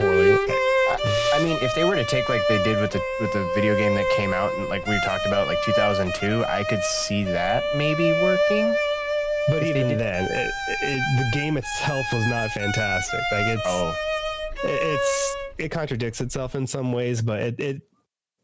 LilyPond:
\new Staff \with { instrumentName = "violin" } { \time 4/4 \tempo 4 = 124 g'4 c''4 d''4 dis''4 | d''2 c''2~ | c''2 f''8 dis''8 d''4~ | d''8 dis''16 f''16 dis''2 d''4~ |
d''1~ | d''4 g''2. | gis''2 fis''4 f''4 | dis''2 cis''2 | }